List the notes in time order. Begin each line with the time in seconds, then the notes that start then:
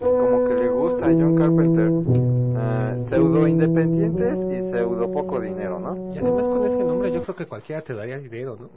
0.01 B3
1.02 E3
2.06 B2
3.13 E3
4.12 F#3
6.21 B3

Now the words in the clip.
como que le gusta a John Carpenter, eh, pseudo independientes y pseudo poco dinero, ¿no? Y además con ese nombre yo creo que cualquiera te daría dinero, ¿no?